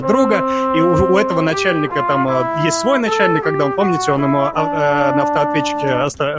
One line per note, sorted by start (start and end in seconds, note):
0.01 1.52 C4
1.52 1.90 G4
1.90 2.28 F4
2.28 3.04 E4
3.06 3.42 A4
3.42 3.79 G4
3.79 4.17 F#4
4.18 4.54 E4
4.54 6.06 D4